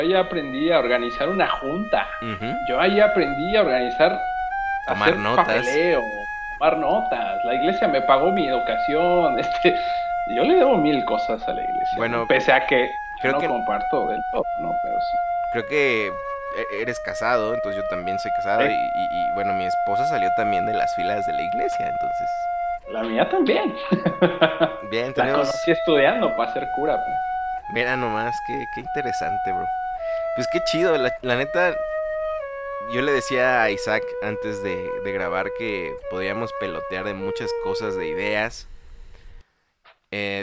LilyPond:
\new Staff \with { instrumentName = "flute" } { \time 4/4 \tempo 4 = 50 dis''2 f''4 fis''8. g''16 | gis''4. fis''8 f''2~ | f''4. fis''8 gis''4 fis''4 | f''4 cis''4 dis''4 f''4~ |
f''2. cis''4~ | cis''4 e''4 fis''4 gis''4 | fis''4 e''4 dis''4 cis''4 | b'2 cis''4 ais'4 | }